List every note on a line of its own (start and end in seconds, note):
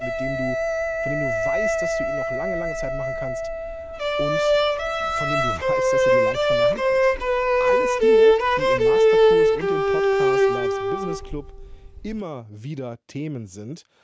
0.00 3.99 E5
3.99 4.78 D5
4.78 5.58 E5
5.60 6.34 C5
6.34 6.74 D5
6.77 7.17 C5
7.20 7.99 B4
7.99 8.39 A4
8.39 8.59 B4
8.59 8.78 C5
8.78 9.58 A4
9.60 11.20 G4